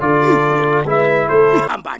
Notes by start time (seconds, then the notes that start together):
0.00 D3 F4 A4 D5
0.84 G#3 E4 B4 E5
1.26 A3 A4 C5